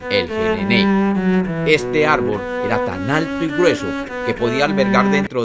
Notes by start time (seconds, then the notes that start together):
0.00 B3
0.29 A3
0.57 G3
1.15 F#3
1.46 E3
1.74 B2
2.34 B3
2.92 C#4
3.49 D4
3.78 C#4
4.07 B3
4.37 A3
4.65 G3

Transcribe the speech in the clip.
el Genené. Este árbol era tan alto y grueso que podía albergar dentro